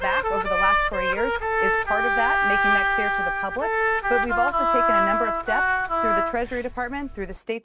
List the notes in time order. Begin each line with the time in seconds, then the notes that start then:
0.00 C5
0.23 A4
0.44 D5
0.92 C5
1.16 A#4
1.40 A4
1.85 G4
3.60 A4
4.02 G4
4.28 F4
4.51 E4
5.46 F#4
5.88 E4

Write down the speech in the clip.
back over the last four years, is part of that, making that clear to the public. But we've also taken a number of steps through the Treasury Department, through the State